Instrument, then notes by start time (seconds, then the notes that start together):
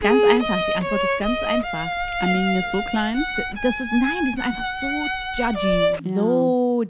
violin
0.01 G#4
0.40 D#5
0.81 C#5
1.22 D#5
1.62 F5
3.13 F#5
3.55 G#5
4.36 F#5
5.54 D5